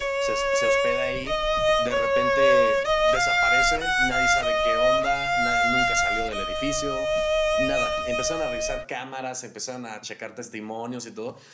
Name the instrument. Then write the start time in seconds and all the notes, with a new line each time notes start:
violin
0.00 C#5
1.26 D#5
1.90 C#5
2.84 D#5
3.14 F5
3.80 F#5
4.11 F5
4.42 D#5
5.04 F5
6.32 D#5